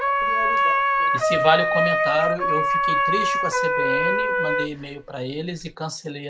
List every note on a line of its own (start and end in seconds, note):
0.00 1.18 C#5
1.20 2.37 D#5
2.39 3.51 C#5
3.51 4.69 B4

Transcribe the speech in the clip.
Prioridade. É. E se vale o comentário, eu fiquei triste com a CBN, mandei e-mail para eles e cancelei